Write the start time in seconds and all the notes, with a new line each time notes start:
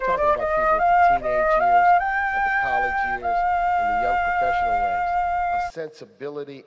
0.00 C5
0.17 D5
0.38 D#5
0.79 F5
1.21 D#5
1.59 F5
1.99 G5
3.21 F5